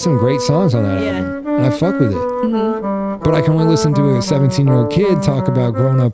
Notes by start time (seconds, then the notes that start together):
0.00 B3
0.70 C#4
1.44 D4
1.80 C#4
2.11 B3
2.51 A3
2.81 G3
3.20 E3
3.56 A3
3.90 G3
4.25 F#3
4.64 D3
5.00 G3
5.36 F#3
5.72 C4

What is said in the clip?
some great songs on that Yeah. album, and I fuck with it. But I can only listen to a 17 year old kid talk about grown up